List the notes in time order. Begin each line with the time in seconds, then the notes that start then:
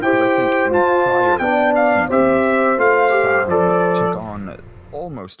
0.00 E4 G4 C5 G5
0.69 F4 A5
1.38 B3 D4 D5 G5
1.75 F5
2.08 C4 G4 C5 E5
2.77 A3 F4 F5
3.09 G4
3.47 F3 A4 D5